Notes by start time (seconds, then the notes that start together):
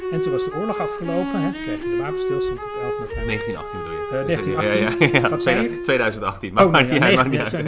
0.00 F#4
0.51 G#4
1.03 C#4
1.53 D#4
1.82 F4
2.05 F#4
2.57 G#4
3.09 A#4
3.56 G#4
4.35 F#4
4.60 F4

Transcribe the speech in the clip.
En toen was de oorlog afgelopen. Hè, toen kreeg je de wapenstilstand op 11 november. 1918 bedoel je? Uh, 1918. Ja, ja, ja, Wat zei ik? 2018. Maar Oh, nee, niet ja, uit, 19, maakt niet uit.